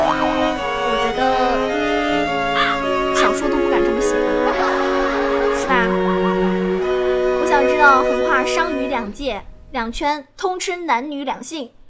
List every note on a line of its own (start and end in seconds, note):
0.00 0.56 C4
0.00 0.57 D#4
0.00 0.56 D#5
0.00 1.68 F#5
0.56 1.13 A#3
0.56 2.83 G#4
0.56 1.12 C#5
1.13 1.71 C4
1.13 2.26 D#5
1.68 2.26 D4
1.68 2.81 F5
2.26 3.96 C#4
2.26 3.39 C#5
2.81 3.39 F#4
2.81 3.38 D#5
3.41 3.97 F4
3.41 4.54 G#4
3.41 6.81 C#5
3.97 4.54 B3
3.97 4.54 D#4
4.54 5.67 A#3
4.54 5.67 C#4
4.54 5.10 F#4
5.11 5.67 G#4
5.67 6.78 F#3
5.67 9.06 F#4
5.67 6.80 A#4
6.78 9.04 B3
6.78 9.06 B4
6.78 9.07 D#5